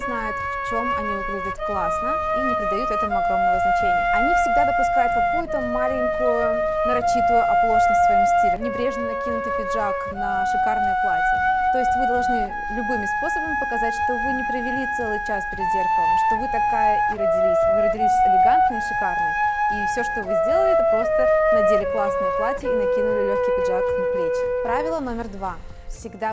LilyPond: \new Staff \with { instrumentName = "flute" } { \time 4/4 \tempo 4 = 77 cis''2 dis''2 | f''2. dis''4~ | dis''4 f''2 cis''4~ | cis''4 fis''2. |
gis''1 | a''4 gis''4 e''4 fis''4 | gis''2 e''4 dis''4 | cis''4 b'2. | }